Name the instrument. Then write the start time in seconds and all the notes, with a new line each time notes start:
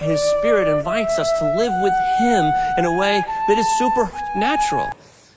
flute
0.00 D5
0.83 E5
1.64 F#5
2.84 G#5
3.26 A5
4.12 G#5